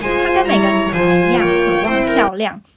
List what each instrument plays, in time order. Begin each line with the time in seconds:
0.00 double bass G#3, horn F4, viola C5, violin G#5
0.44 double bass G3, horn E4, viola C#5, violin A#5
0.92 double bass F3, horn F4, viola C5, violin G#5
1.37 double bass A#3, viola C#5, violin G5
1.84 double bass C4, horn E4, viola C5
2.07 viola A#4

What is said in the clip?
她跟每个女孩一样，渴望漂亮，